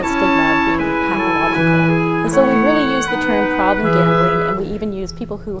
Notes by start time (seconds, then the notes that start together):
0.00 C#4 E4 C#5 A5
0.78 G#3 B4 G#5
1.13 F#3 A4
1.54 E3 B4
1.89 G#4
2.31 A3 C#5 F#5
3.06 B3 D#4 B4
3.81 E3 G#4 E5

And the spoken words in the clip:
a stigma of being pathological. And so we really use the term problem gambling, and we even use people who